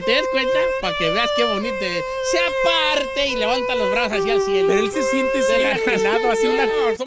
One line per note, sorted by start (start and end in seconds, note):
0.00 0.82 C5
0.82 1.61 D5
1.61 3.25 C5
3.28 4.10 B4
4.11 4.93 G4
4.93 5.73 C5
5.73 6.96 A4